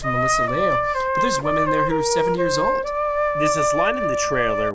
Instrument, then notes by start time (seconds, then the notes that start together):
flute
0.02 D#5
0.47 D5
0.94 C5
1.43 D5
1.65 C5
1.89 A#4
2.36 C5
2.83 D5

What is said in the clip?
from Melissa Leo. But there's women there who are 70 years old there's this line in the trailer